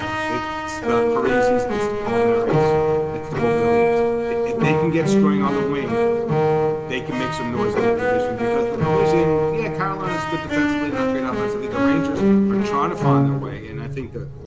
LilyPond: \new Staff \with { instrumentName = "double bass" } { \time 4/4 \tempo 4 = 143 dis'2 ais4 b4 | gis4 ais4 dis2 | ais2. dis4 | g4 gis4 ais4 dis4~ |
dis4 dis'4 gis8 ais8 b4 | ais4 dis2. | dis'4 d'4 c'4 gis4 | cis'4 g4 gis4 cis4 | }